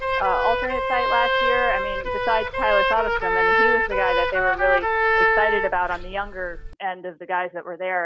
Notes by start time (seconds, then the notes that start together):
0.00 C5
0.22 B4
0.68 C5
2.04 B4
2.52 C5
2.96 A#4
3.20 A4
3.90 B4
4.33 F#4
4.58 G4
4.81 A4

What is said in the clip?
uh, alternate site last year, I mean, besides Tyler Soderstrom, I mean, he was the guy that they were really excited about on the younger end of the guys that were there.